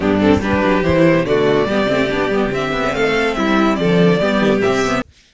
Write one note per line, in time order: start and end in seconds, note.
0.00 0.40 G2
0.00 0.20 B3
0.00 0.40 D4
0.00 0.18 G4
0.20 0.41 C4
0.20 0.41 A4
0.40 0.61 G3
0.40 0.83 D4
0.40 1.24 G4
0.40 0.83 B4
0.64 0.82 F#3
0.82 1.24 E3
0.82 1.25 E4
0.82 1.25 C5
1.24 1.65 D3
1.24 1.69 A3
1.24 1.67 F#4
1.24 2.51 D5
1.65 1.86 G3
1.65 1.87 B3
1.65 2.93 G4
1.87 2.10 A3
1.87 2.08 C4
2.10 2.29 B3
2.10 2.31 D4
2.29 2.50 G3
2.29 2.51 B3
2.51 4.19 C4
2.51 2.72 C4
2.51 2.94 E5
2.72 2.93 B3
2.93 3.35 A3
2.93 3.37 A4
2.93 3.34 F5
3.34 3.77 G3
3.34 3.79 E4
3.34 3.75 E5
3.75 4.19 F3
3.75 4.20 A4
3.75 4.59 D5
4.20 4.62 G3
4.20 4.62 B3
4.20 5.02 G4
4.61 5.02 C3
4.61 4.85 C4
4.61 5.02 E5
4.85 5.02 B3